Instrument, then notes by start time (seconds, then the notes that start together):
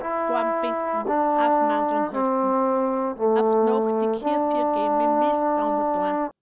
trombone
0.00 E4
1.08 D4
2.11 C4
3.16 A3
4.20 D4